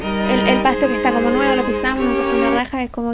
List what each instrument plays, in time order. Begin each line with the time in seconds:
0.00 cello G3, viola D#4, violin A#4 D#5
0.64 cello G#3, violin G#4 C5
1.96 cello A#3, viola C#4, violin G4 C#5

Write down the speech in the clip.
el, el, pasto que está como nuevo lo pisamos, no importa una raja, es como